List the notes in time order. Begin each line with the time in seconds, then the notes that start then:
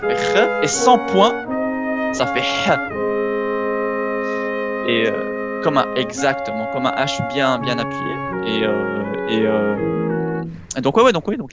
0.00 G#3 G#4 B4 F5
0.72 A#3 C#4 A#4 F#5
1.44 C4 D#4 G#4
1.50 D#5
2.16 C#4 F5
2.90 G#3 C4 D#5
6.14 C#4 F5
7.59 C#3 C#5
8.29 F#3 F#4 A#4
9.03 G#4 B4
9.40 A#4
9.75 E3 G#4 A#4
10.09 F#4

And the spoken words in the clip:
fait kh, et sans point, ça fait et euh, comme un exactement comme un H bien bien appuyé. Et, euh, et, euh, donc ouais, donc donc